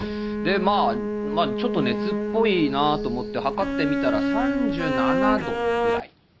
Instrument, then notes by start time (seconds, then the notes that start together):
cello
0.00 G#3
3.61 C#4
4.78 C4
5.41 A#3